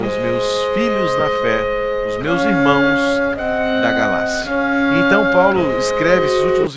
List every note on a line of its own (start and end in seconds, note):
0.00 2.24 G#3
0.00 6.11 G#4
0.00 2.23 C5
0.00 2.24 D#5
2.23 3.36 C#4
2.23 3.34 C#5
2.23 3.36 F5
3.34 4.44 C4
3.34 4.45 D#5
3.34 4.46 F#5
4.44 5.55 C#4
4.44 5.55 C#5
4.44 5.55 F5
5.55 6.67 G#3
5.55 6.66 C5
5.55 6.66 D#5
6.12 6.67 F#4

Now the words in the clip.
os meus filhos na fé, os meus irmãos da Galácia. Então, Paulo escreve esses últimos